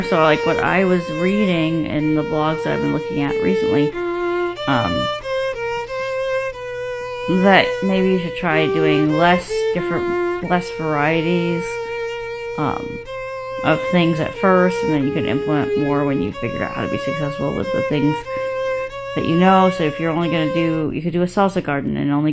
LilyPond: \new Staff \with { instrumentName = "violin" } { \time 4/4 \tempo 4 = 92 ais'4 c''2 ais'4~ | ais'4 a'4 f'4 d''4 | c''8 ais'8 c''4 b'2~ | b'4 g'4 c''8 a'8 f'4 |
ais'1 | c''2 ais'4 gis'4~ | gis'4 cis''2 c''8 ais'8 | c''4 cis''2 c''4 | }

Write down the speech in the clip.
So, like what I was reading in the blogs that I've been looking at recently, um, that maybe you should try doing less different, less varieties, um, of things at first, and then you can implement more when you figured out how to be successful with the things that you know. So, if you're only going to do, you could do a salsa garden and only